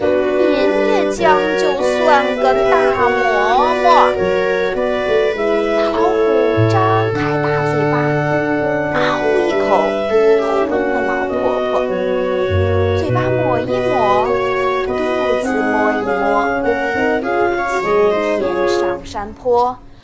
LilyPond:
<<
  \new Staff \with { instrumentName = "clarinet" } { \time 4/4 \tempo 4 = 101 b'2 cis''4 d''4 | e''4 fis''4 d''4 cis''4 | d''4 e''4 cis''2 | fis''1 |
e''2 fis''4 dis''4 | cis''2 b'4 dis''4 | cis''4 dis''4 fis''4 f''4 | fis''4 f''4 dis''4 cis''4 | }
  \new Staff \with { instrumentName = "viola" } { \time 4/4 fis'4 b'4 ais'4 b'4~ | b'16 ais'16 b'8 cis''4 b'4 ais'4 | b'2 a'2~ | a'2. b'4~ |
b'4 a'8 g'8 fis'2~ | fis'2. b'4 | cis''4 b'4 gis'2 | ais'4 gis'8 cis''4 c''8 gis'4 | }
  \new Staff \with { instrumentName = "horn" } { \time 4/4 d'2 fis'2 | g'4 fis'2.~ | fis'4 e'2. | d'1~ |
d'4 cis'2~ cis'8 b8~ | b4 ais4 dis'4 fis'4~ | fis'2 dis'4 cis'4~ | cis'8 dis'8 f'8. fis'16 gis'8 dis'8 f'4 | }
  \new Staff \with { instrumentName = "tuba" } { \time 4/4 b4 g4 fis4 b4~ | b16 cis'16 b8 ais4 b4 fis4 | b8 a8 gis4 a4 a,4 | d2 d'8 cis'8 b8 a8 |
g4 a4 ais4 b4 | fis4 fis,4 b,4 b4 | ais4 b4 c'4 cis'4 | ais8 c'8 cis'4 gis4 cis'4 | }
>>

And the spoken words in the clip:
您也将就算个大馍馍。大老虎张开大嘴巴，啊呜一口吞了老婆婆。嘴巴抹一抹，肚子摸一摸。今天上山坡，